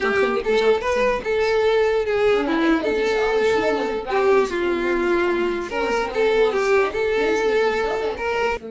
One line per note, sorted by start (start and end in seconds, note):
0.00 0.41 G4
0.44 0.80 A4
0.80 1.21 B4
1.24 2.05 A4
2.05 2.46 G#4
2.47 2.83 E4
2.83 4.05 A4
4.10 4.50 G4
4.50 5.69 F4
5.69 6.10 A#4
6.14 6.52 A4
6.52 6.93 G4
6.93 8.15 A4
8.17 8.57 A#4